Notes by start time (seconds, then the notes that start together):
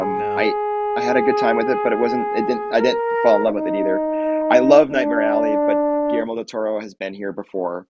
0.00 G#4
2.77 A#4
3.48 D#4
4.89 D4